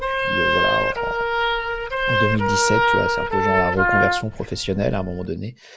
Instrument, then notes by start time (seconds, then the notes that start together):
oboe
0.00 C5
0.95 A#4
1.90 C5
2.39 A#4
3.30 A4
3.76 F4